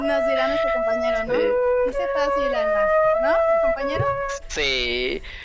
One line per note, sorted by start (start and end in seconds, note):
0.00 1.26 E5
1.27 1.90 B4
1.93 2.53 C#5
2.53 3.14 D#5
3.14 3.77 E5
3.78 4.41 C#5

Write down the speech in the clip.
Nos dirá nuestro compañero, ¿no? Sí. Dice fácil, Alma, ¿no, compañero? Sí,